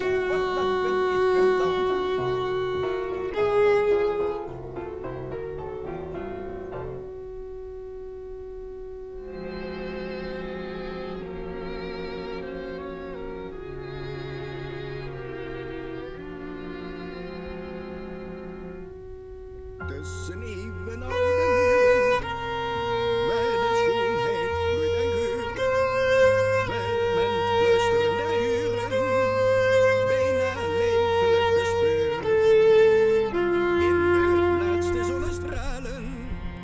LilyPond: \new Staff \with { instrumentName = "violin" } { \time 4/4 \tempo 4 = 54 fis'2. gis'4 | fis'1~ | fis'1~ | fis'1~ |
fis'2. b'4 | ais'2. c''4 | ais'2 c''4. ais'8~ | ais'4 a'4 f'2 | }